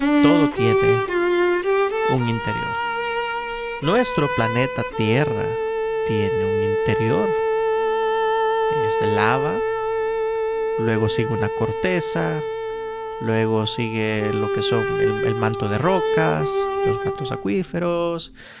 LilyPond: \new Staff \with { instrumentName = "violin" } { \time 4/4 \tempo 4 = 110 d'4 g'4 f'4 g'8 a'8 | ais'2. b'4~ | b'4 a'2.~ | a'1~ |
a'1~ | a'1~ | a'2 g'2~ | g'4 a'4 g'2 | }